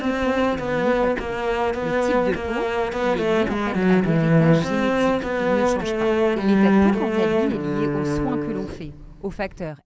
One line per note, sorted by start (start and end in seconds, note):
0.00 0.58 C4
0.58 1.16 B3
1.19 1.74 A#3
1.74 2.31 B3
2.34 2.92 A#3
2.92 3.17 B3
3.17 3.46 A3
3.48 3.74 G#3
3.74 4.03 F#3
4.05 4.63 E3
4.63 5.21 C4
5.22 5.80 B3
5.81 6.37 A3
6.37 6.93 G3
6.93 7.51 A3
7.52 8.67 D3